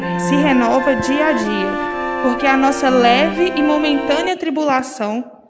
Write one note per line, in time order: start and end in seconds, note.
0.00 0.48 F3
0.00 3.33 F4
0.00 1.43 C5
0.00 2.38 A5
0.51 0.98 F4
0.99 1.45 E4
1.43 1.91 D4
1.43 3.33 D5
1.91 2.38 C4
2.38 2.86 A#3
2.38 4.28 G5
2.88 3.35 G3
3.33 4.28 C4
3.33 4.28 E4
3.33 3.82 C5
3.82 4.28 A#4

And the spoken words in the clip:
se renova dia a dia, porque a nossa leve e momentânea tribulação